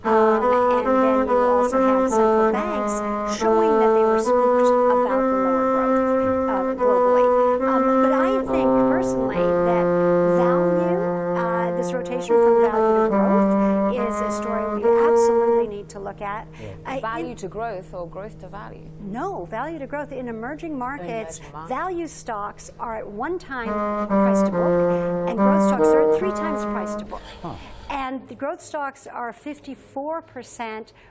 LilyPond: \new Staff \with { instrumentName = "bassoon" } { \time 4/4 \tempo 4 = 71 a8 b8 c'8 b8 c'8 a8 gis4 | a4 b4 c'2 | b4 c'4 c4 f4~ | f2~ f8 ais8 a8 g8~ |
g8 gis4 ais4 dis4.~ | dis1~ | dis1 | gis8 g8 f4 g8 dis8 gis4 | }